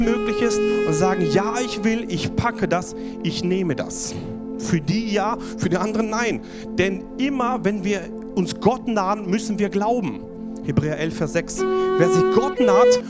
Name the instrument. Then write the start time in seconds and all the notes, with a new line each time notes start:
violin
0.02 G#4
1.96 A4
11.57 F#4
12.56 B4